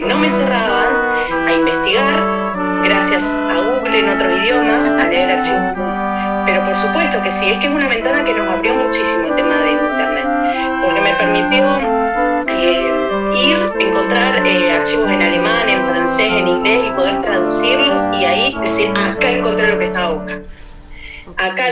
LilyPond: <<
  \new Staff \with { instrumentName = "flute" } { \time 4/4 \tempo 4 = 94 e'4 b'2 cis''4 | d''4 e''2 fis''8 e''8 | fis''4 d''2.~ | d''8 e''4 c''4 d''4 e''8 |
f''8 g''2 f''4 e''8~ | e''8 d''4 c''2 b'8~ | b'8 c''4 a'4 g'8 f'4 | g'4 e'4 d'2 | }
  \new Staff \with { instrumentName = "oboe" } { \time 4/4 b4 fis'4 g'8 fis'8 e'4 | a'4 b'4 a'4. g'8 | a'4 g'2.~ | g'8 b'4 a'4 g'4.~ |
g'8 c''4. b'8 a'4 g'8 | c''4 b'8 a'2 g'8~ | g'4. f'8 e'4 d'4~ | d'4 cis'4 a2 | }
  \new Staff \with { instrumentName = "clarinet" } { \time 4/4 g4 b4 e'4 a'4 | d'2 cis'4 d'4 | c'4 b2.~ | b8 e'2 d'4 c'8 |
d'8 e'4 d'4 c'8 d'8 e'16 f'16 | g'4 f'8 e'4 d'4.~ | d'8 c'2 cis'8 a4 | ais4 a8 g8 fis2 | }
  \new Staff \with { instrumentName = "bassoon" } { \time 4/4 e4 dis4 e4 g4 | fis4 gis4 a4 d4~ | d8 e16 fis16 g2.~ | g8 gis4 a4 b4 c'8~ |
c'4 e8 f8 g8 a8 b8 c'8~ | c'8 g4 a8 g8 fis8 d8 g8 | f8 e4 f8 c4 d4 | g,4 a,4 d2 | }
>>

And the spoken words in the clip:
no me cerraban, a investigar, gracias a Google en otros idiomas, a leer archivos. Pero por supuesto que sí, es que es una ventana que nos abrió muchísimo el tema de Internet, porque me permitió eh, ir, encontrar eh, archivos en alemán, en francés, en inglés y poder traducirlos y ahí decir, acá encontré lo que estaba buscando. Acá